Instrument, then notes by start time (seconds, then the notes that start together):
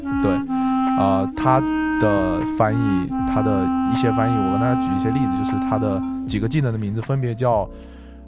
clarinet
0.00 C#4
0.44 C4
1.32 D#4
2.64 C#4
3.06 C4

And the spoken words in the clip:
对，呃，他的翻译，他的一些翻译，我跟大家举一些例子，就是他的几个技能的名字分别叫